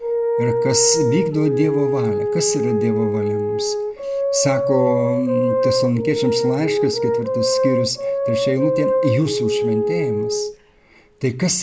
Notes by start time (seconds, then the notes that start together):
0.00 A#4
1.32 G#4
3.96 C#5
5.25 C5
5.95 A#4
6.61 G#4
6.93 A#4
7.23 C5
7.95 C#5
8.56 C5
9.22 G#4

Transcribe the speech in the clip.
Ir kas vykdo Dievo valią, kas yra Dievo valia mums. Sako tesalonikiečiams laiškas, ketvirtas skyrius, trečia eilutė, jūsų šventėjimas. Tai kas